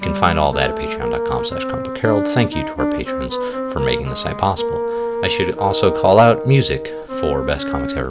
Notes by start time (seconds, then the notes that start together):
0.00 G3
0.50 A3
1.00 A#3
1.49 C4
2.02 D4
2.51 D#4
2.76 D4
3.05 C4
3.28 B3
3.51 C4
3.76 A#3
4.04 G#3
4.56 A#3
5.54 D#3
7.07 C4
7.54 C#4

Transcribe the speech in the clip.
can find all that at patreon.com slash comicbookherald. Thank you to our patrons for making the site possible. I should also call out music for Best Comics Ever